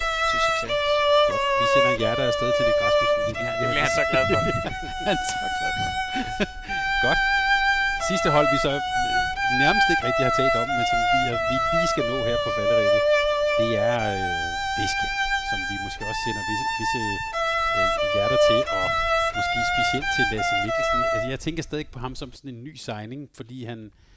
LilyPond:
\new Staff \with { instrumentName = "violin" } { \time 4/4 \tempo 4 = 90 e''4 d''4 cis''4 d''4~ | d''4 e''2 fis''4~ | fis''2 g''2 | e''4 fis''4 g''4 e''4 |
f''4 e''4 d''2~ | d''4 g''2. | a''2 e''4 d''4 | e''4 f''4 g''8 f''8 e''4 | }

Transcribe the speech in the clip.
to success. Godt. Vi sender hjerter afsted til Nick Rasmussen. Det, Ja, det bliver han så glad for. han er så glad for. Godt. Sidste hold, vi så øh, nærmest ikke rigtig har talt om, men som vi, er, vi lige skal nå her på falderæbet, det er, øh, det er Skjern, som vi måske også sender visse, visse øh, hjerter til, og måske specielt til Lasse Mikkelsen. Altså, jeg tænker stadig på ham som sådan en ny signing, fordi han